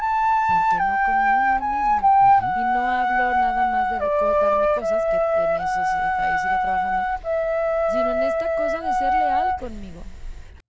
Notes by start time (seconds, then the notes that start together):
0.00 A5
0.78 G5
1.60 G#5
2.01 G5
2.40 F#5
3.99 D5
4.80 E5
5.58 F#5
7.23 E5
8.80 F#5